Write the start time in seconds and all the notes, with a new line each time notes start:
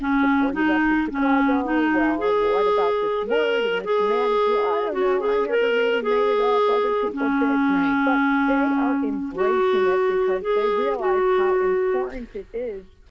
0.00 C#4
0.52 D#4
1.10 C#4
1.64 D#4
2.18 G#4
3.27 A#4
3.84 G#4
4.92 F#4
5.19 G#4
5.48 A#4
6.02 G#4
7.13 C#4
9.35 F#4
10.41 G#4
10.99 F#4